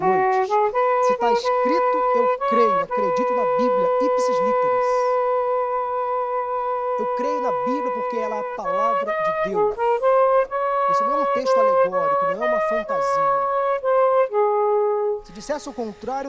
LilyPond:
\new Staff \with { instrumentName = "saxophone" } { \time 4/4 \tempo 4 = 126 fis'4 gis'8 b'4 ais'8 b'4~ | b'4 cis''4 b'2~ | b'1~ | b'1~ |
b'2 cis''4 dis''4 | gis'8 ais'8 c''4 cis''2 | c''4 cis''4 dis''4 cis''4~ | cis''4 c''4 gis'2 | }